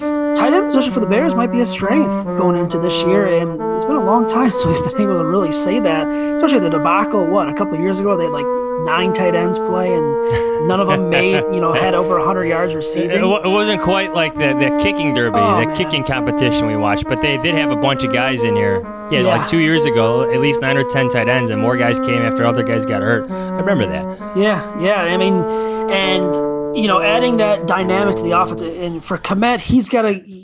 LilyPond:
\new Staff \with { instrumentName = "bassoon" } { \time 4/4 \tempo 4 = 67 d'4 fis4 g8 f8 e4 | a4 b8 c'8 d'2~ | d'4 b4 a4 ais4 | dis2. dis'4 |
d'4 dis'4 d'4 dis'8 d'8 | c'8 ais8 gis4 ais4 b4 | c'2 fis4 gis4 | a4 d4 e4 a,4 | }